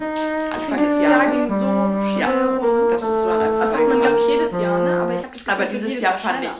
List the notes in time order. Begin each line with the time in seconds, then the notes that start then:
0.00 D#4
0.75 D4
1.48 G3
2.25 C4
2.61 A#3
3.00 A3
3.75 A#3
4.50 F3